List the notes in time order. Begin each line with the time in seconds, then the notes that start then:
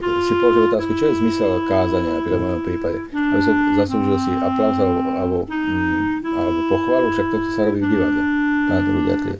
0.01 F4
0.76 E4
3.12 D4
3.87 C4
5.48 D#4
6.21 E4
7.78 D4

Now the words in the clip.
si položil otázku, čo je zmysel kázania, napríklad v mojom prípade. Aby som zaslúžil si aplauz alebo, alebo, mm, alebo pochvalu, však toto sa robí v divadle. Tam ľudia